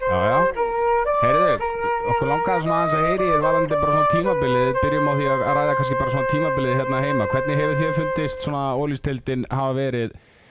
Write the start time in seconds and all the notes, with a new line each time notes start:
0.00 C5
0.55 A#4
1.05 D5
1.59 A#4
2.64 D#5
3.17 D5
3.41 C5
3.70 D5
4.23 B4
4.74 C5